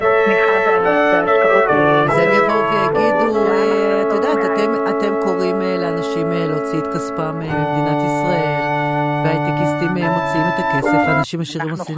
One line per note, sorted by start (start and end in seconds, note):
0.00 0.83 A3
0.00 1.47 A4
0.00 0.84 C#5
0.00 0.82 E5
0.83 1.26 D4
0.83 1.25 D5
0.83 1.25 F#5
1.25 1.68 A3
1.25 1.65 C#5
1.25 1.67 E5
1.47 1.64 G4
1.64 2.09 D3
1.64 2.06 F#4
1.64 2.07 A4
1.64 2.08 D5
2.08 2.49 G#3
2.08 2.93 E4
2.08 2.49 B4
2.08 2.49 E5
2.49 2.91 A3
2.49 3.11 A4
2.49 2.90 C#5
2.93 3.31 B3
2.93 3.30 D4
2.93 3.33 D5
3.13 3.31 G#4
3.30 7.48 A3
3.30 7.46 C#4
3.30 11.23 A4
3.30 7.48 E5
7.48 9.57 D3
7.48 9.99 D4
7.48 9.98 F#5
9.58 9.99 D4
9.99 10.82 C#4
9.99 10.83 E4
9.99 10.84 A5
10.82 11.02 D4
10.82 11.05 D4
10.82 11.24 F5
11.03 11.24 C4
11.03 11.24 E4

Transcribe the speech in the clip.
צניחה בהשקעות. אז הם יבואו ויגידו, את יודעת, אתם קוראים לאנשים להוציא את כספם ממדינת ישראל. והייטקיסטים אה, מוציאים את הכסף, אנשים עשירים עושים...